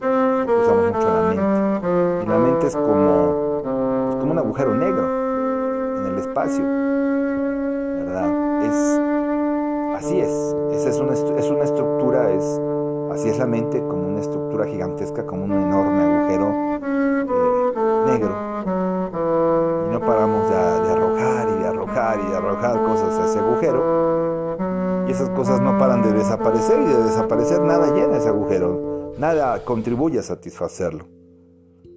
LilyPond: \new Staff \with { instrumentName = "bassoon" } { \time 4/4 \tempo 4 = 66 c'8 ais8 a8 g8 f8 e8 d4 | c4 c'2 cis'4~ | cis'4 d'2 d4~ | d1~ |
d4 d'4. cis'8 b8 a8 | gis8 fis8 e4 a2 | gis4 a4 e4 fis4 | g4 a4 d2 | }